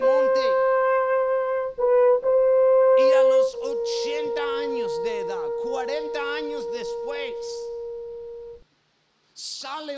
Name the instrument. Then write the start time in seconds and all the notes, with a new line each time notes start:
horn
0.00 C5
1.78 B4
2.22 C5
3.53 A#4